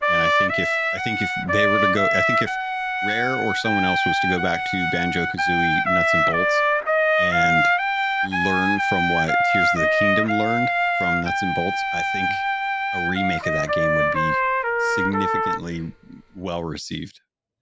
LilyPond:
\new Staff \with { instrumentName = "trumpet" } { \time 4/4 \tempo 4 = 123 d''4 e''4 fis''4 d''4 | e''4 fis''2~ fis''8 g''8~ | g''4 fis''2 g''4 | e''4 d''4 dis''4 f''4 |
g''4 gis''4 g''4 f''4 | dis''4 f''2 g''4~ | g''2. f''8 dis''8 | d''4 c''4 ais'4 a'4 | }